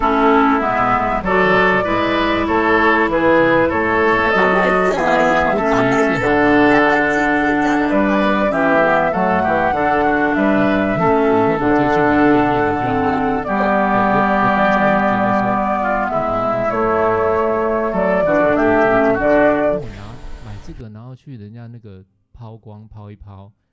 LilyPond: <<
  \new Staff \with { instrumentName = "flute" } { \time 4/4 \tempo 4 = 97 a'4 e''4 d''2 | cis''4 b'4 cis''4 dis''4 | e''2 fis''2~ | fis''8. d''4 e''4 fis''4~ fis''16~ |
fis''8. e''2 fis''4~ fis''16~ | fis''4.~ fis''16 d''2~ d''16~ | d''2 e''4 cis''4~ | cis''4 d''4 e''4 d''4 | }
  \new Staff \with { instrumentName = "oboe" } { \time 4/4 e'2 a'4 b'4 | a'4 gis'4 a'2 | gis'4 a'2.~ | a'8. b'4 g'4 a'8 g'8 a'16~ |
a'16 fis'8 b'4 a'2~ a'16~ | a'4.~ a'16 g'2~ g'16~ | g'4. f'8 e'2~ | e'4 a'8 fis'8 g'4 fis'4 | }
  \new Staff \with { instrumentName = "clarinet" } { \time 4/4 cis'4 b4 fis'4 e'4~ | e'2. fis'4 | b4 cis'4 d'2~ | d'4.~ d'16 cis'8 b8 a4 d'16~ |
d'4.~ d'16 cis'4 d'4~ d'16~ | d'8. c'4 b2~ b16~ | b2. a4~ | a4. d'4 cis'8 d'4 | }
  \new Staff \with { instrumentName = "bassoon" } { \time 4/4 a4 gis4 fis4 gis4 | a4 e4 a4 fis4 | e4 a4 d2~ | d8. g4 e4 fis8 e8 d16~ |
d8. g4 a4 d4~ d16~ | d4.~ d16 g2~ g16~ | g2 gis4 a4~ | a4 fis8 e16 d16 a4 d4 | }
>>